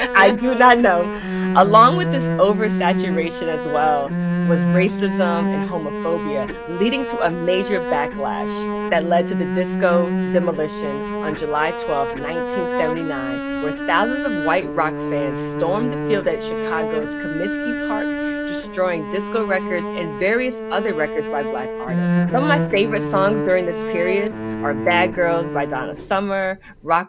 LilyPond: \new Staff \with { instrumentName = "cello" } { \time 4/4 \tempo 4 = 74 b8 ais8 gis8 fis8 e4 fis4 | b4 f4 g4 gis4 | ais4 b4 gis4 fis4~ | fis4 gis4 ais4 b4 |
cis'4 d'4 d2 | a4 d'2 gis4~ | gis4 a2 f8 e8 | d4 a4 a,4 d4 | }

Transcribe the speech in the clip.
I do not know. Along with this oversaturation as well was racism and homophobia, leading to a major backlash that led to the disco demolition on July 12, 1979, where thousands of white rock fans stormed the field at Chicago's Comiskey Park, destroying disco records and various other records by black artists. Some of my favorite songs during this period are Bad Girls by Donna Summer, Rock